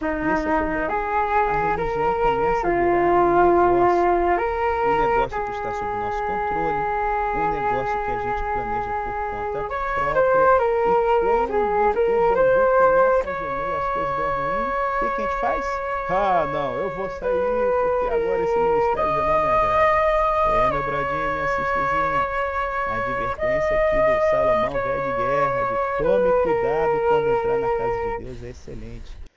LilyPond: \new Staff \with { instrumentName = "flute" } { \time 4/4 \tempo 4 = 68 dis'4 gis'4 ais'4 f'4~ | f'4 ais'4 gis'2~ | gis'2. cis''8 c''8 | ais'4 gis'8 ais'8 c''4 cis''4~ |
cis''2.~ cis''8 b'8~ | b'8 ais'4 dis''2 cis''8~ | cis''2~ cis''8 dis''4. | cis''4. b'8 ais'2 | }